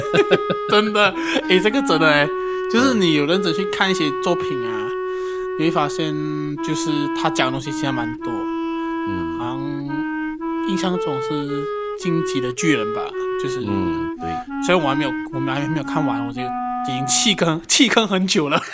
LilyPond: \new Staff \with { instrumentName = "clarinet" } { \time 4/4 \tempo 4 = 110 gis'2 e'8 dis'8 cis'4 | fis'2 gis'4 fis'4~ | fis'1 | e'2 dis'4 e'4~ |
e'2 dis'4 e'4 | a'4 gis'4 fis'4 gis'4 | fis'4 e'4 b8 cis'8 dis'4 | e'8 dis'8 cis'4 b2 | }